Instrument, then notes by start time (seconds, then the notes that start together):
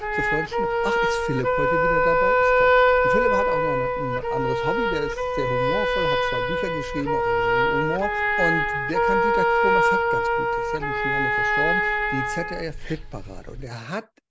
oboe
0.00 G#4
0.51 A#4
1.43 B4
4.22 A#4
5.16 B4
7.05 A#4
7.99 G#4
8.93 A#4
10.80 G#4